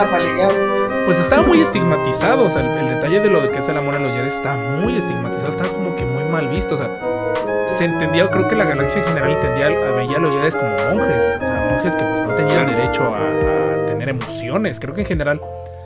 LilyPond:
<<
  \new Staff \with { instrumentName = "trumpet" } { \time 4/4 \tempo 4 = 137 dis''4 d''4 dis''4 d''4 | c''4 g''2 dis''4 | f''2. gis''4 | fis''1~ |
fis''4 gis''2 fis''4 | e''4 dis''2 cis''4 | f''4 g''4 gis''4 g''4 | f''2 dis''2 | }
  \new Staff \with { instrumentName = "horn" } { \time 4/4 c''4. b'8 c''4 b'4 | g'4 ais'2 gis'4~ | gis'1 | ais'1 |
b'4 c''4 cis''4. c''8 | cis''2 c''4 gis'4 | cis''2 c''4 ais'4 | c''4 ais'8 gis'8 g'2 | }
  \new Staff \with { instrumentName = "trombone" } { \time 4/4 g'2.~ g'8 f'8 | dis'1 | cis'1~ | cis'1 |
dis'2 e'4 fis'4 | gis'4 a'4 gis'8 fis'8 f'4 | gis'4 ais'4 dis'2~ | dis'4 d'4 ais2 | }
  \new Staff \with { instrumentName = "tuba" } { \time 4/4 c'4 g4 c'4 g4 | c4 dis2 gis4 | cis'2. f4 | fis1 |
b8 ais8 gis8 fis8 e4 dis4 | cis4 fis4 gis4 cis4 | cis'4 c'8 ais8 c'8 d'8 dis'4 | gis4 ais4 dis2 | }
>>